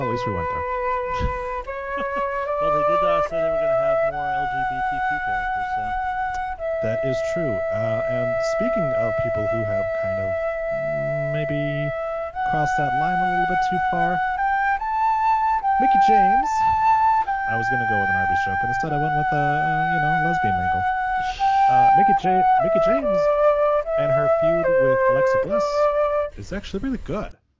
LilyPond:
\new Staff \with { instrumentName = "flute" } { \time 4/4 \tempo 4 = 73 b'2 cis''4 d''4 | e''4 fis''2. | e''1~ | e''2. fis''4~ |
fis''4. g''8 a''4 g''4 | a''4 g''2 fis''4~ | fis''2 g''4 fis''8 e''8 | d''4 e''4 c''4 d''4 | }